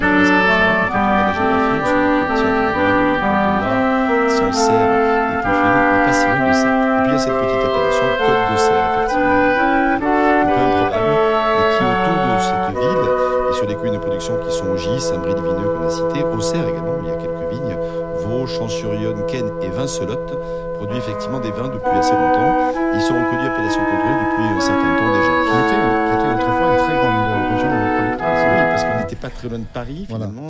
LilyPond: <<
  \new Staff \with { instrumentName = "flute" } { \time 4/4 \tempo 4 = 66 d''1 | e''4 f''2 e''4~ | e''4 fis''4 g''4 fis''4 | e''4 fis''4 dis''4 e''4~ |
e''1~ | e''1 | fis''4 gis''2. | fis''2. e''4 | }
  \new Staff \with { instrumentName = "oboe" } { \time 4/4 a'4 g'2.~ | g'4 a'4 g'2 | c''2 b'4 a'8 b'8 | cis''2 b'2~ |
b'1~ | b'1~ | b'2. cis''4~ | cis''4 b'4. a'8 gis'4 | }
  \new Staff \with { instrumentName = "clarinet" } { \time 4/4 d'8 a8 b8 c'8 d'8 c'8 d'8 b8 | c'2 d'4 c'4 | g'4 a'4 d'8 e'8 fis'8 g'8 | a'2 fis'4 gis'4~ |
gis'1~ | gis'1 | dis'4 e'2.~ | e'2 dis'4 b4 | }
  \new Staff \with { instrumentName = "bassoon" } { \time 4/4 fis4 g8 a8 b8 a8 b8 g8 | c'8 ais8 a4 b4 c'4~ | c'8 b8 a4 b8 cis'8 d'4 | a4 fis4 b4 e4~ |
e1~ | e2. gis4 | b4 e'4 dis'4 cis'8 b8 | a4 b4 b,4 e4 | }
>>